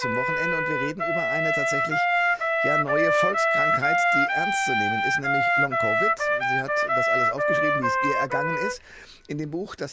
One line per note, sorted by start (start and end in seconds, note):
0.00 0.94 B4
0.99 1.90 E5
1.90 2.37 F5
2.39 2.86 E5
2.87 3.33 D5
3.33 3.80 E5
3.81 4.28 F5
4.28 5.22 G5
5.23 5.70 F5
5.71 6.18 E5
6.18 6.40 D5
6.40 6.63 G5
6.67 6.88 D5
6.88 7.35 E5
7.37 7.82 D5
7.82 8.29 C5
8.30 8.77 B4